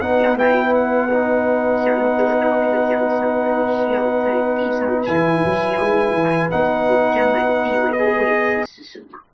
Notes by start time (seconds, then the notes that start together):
0.00 B3 D#4 B4 F#5
0.37 E4 G5
0.74 F#5
1.09 D#4
5.05 E3 E4 G#5
5.44 F#3
5.79 G#3
6.13 E3
6.50 B3 D#4 F#5
7.92 G#4 D#5